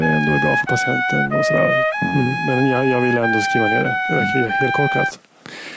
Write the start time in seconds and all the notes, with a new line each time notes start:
0.00 G#5
0.66 F#5
1.30 D#5
1.91 G#5
3.21 G5
3.84 F#5
4.48 G5